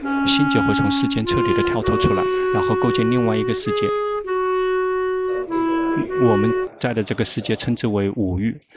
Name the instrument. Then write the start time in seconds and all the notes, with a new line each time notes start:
clarinet
0.00 C#4
1.23 F4
1.80 F#4
3.62 G#4
4.24 F#4
5.46 E4
6.06 F#4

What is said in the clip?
心就会从世间彻底的跳脱出来，然后构建另外一个世界。我们在的这个世界称之为五欲，